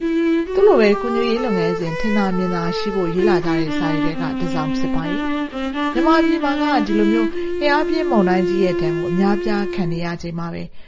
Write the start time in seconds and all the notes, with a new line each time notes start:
0.00 E4
0.46 F#4
0.91 G4
1.36 A4
1.85 B4
2.29 A4
3.18 F4
3.45 E4
3.66 D4
4.13 C4
5.02 D4
5.52 C4
5.73 D4
5.94 E4
6.40 D4
6.88 E4
7.31 F4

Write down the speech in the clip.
သူ့လိုပဲ ကူညီရေးလုပ်ငန်းစဉ် ထင်သာမြင်သာရှိဖို့ ရေးလာကြတဲ့ စာတွေထဲက တစောင် ဖြစ်ပါတယ်။မြန်မာပြည်မှာက ဒီလိုမျိုးအင်အားပြင်းမုန်တိုင်းကြီးရဲ့ဒဏ်ကို အများအပြား ခံနေရချိန်မှာပဲ